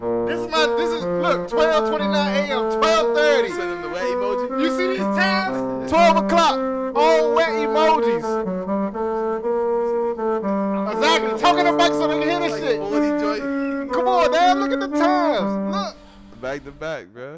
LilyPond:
\new Staff \with { instrumentName = "bassoon" } { \time 4/4 \tempo 4 = 121 ais,4 ais4 f4 ais8 a8 | g4 a4 ais4 f'4 | b4 c'4 g4 c4 | g4 c'4 ais4 a4 |
ais8 a8 fis8 g8 a4 ais4~ | ais8 a8 g4 a4 d4~ | d2 d'4 cis'4 | b4 cis'4 d'4 g4 | }